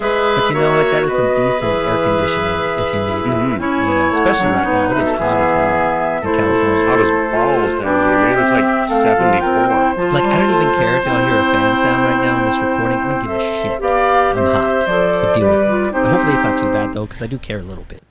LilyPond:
<<
  \new Staff \with { instrumentName = "flute" } { \time 4/4 \tempo 4 = 113 e''2 dis''4 e''4~ | e''2~ e''8. gis''4 fis''16~ | fis''4~ fis''16 e''2~ e''8 c''16~ | c''2~ c''8. d''4 e''16~ |
e''8. f''4 g''4 a''4~ a''16~ | a''8. g''2.~ g''16~ | g''4 e''4 f''4 e''4 | d''2 c''2 | }
  \new Staff \with { instrumentName = "oboe" } { \time 4/4 b'4 cis''4 b'2~ | b'2~ b'8. cis''4~ cis''16~ | cis''4~ cis''16 b'16 a'16 gis'2 a'16~ | a'2~ a'8. g'4~ g'16~ |
g'8. a'4 ais'8 c''4.~ c''16~ | c''1~ | c''2 d''4 c''4~ | c''4 b'4 g'2 | }
  \new Staff \with { instrumentName = "clarinet" } { \time 4/4 gis'4 fis'2 gis'4~ | gis'2~ gis'8. e'4~ e'16~ | e'16 d'16 cis'16 dis'4 b2 e'16~ | e'4.~ e'16 f'4 d'4 c'16~ |
c'4~ c'16 f'4 e'8 f'4~ f'16~ | f'8. e'2.~ e'16~ | e'4 a'4 g'2 | a'4 g'8 f'8 dis'2 | }
  \new Staff \with { instrumentName = "bassoon" } { \time 4/4 gis4 ais4 b4 e4~ | e4.~ e16 e'4 cis'8 b8 a16~ | a16 fis8 b8 b,8 e2 a16~ | a2~ a8. b4 c'16~ |
c'8. a8 f8 c'4 f8 g8 a16~ | a16 f8 c'2.~ c'16~ | c'2 b4 c'4 | f4 g4 c'2 | }
>>